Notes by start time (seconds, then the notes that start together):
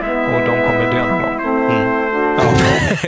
0.00 G#3 B3 E4 E5
1.38 A3 C4 C5
2.10 D4 F#4
2.47 C4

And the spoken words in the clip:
Och de kommer dö någon gång. Mm. Ja.